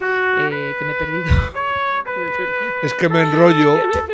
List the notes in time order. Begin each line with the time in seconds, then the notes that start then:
0.00 F#4
0.50 B4
1.54 C#5
2.05 B4
3.09 A4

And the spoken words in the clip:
que me he perdido. Es que me enrollo.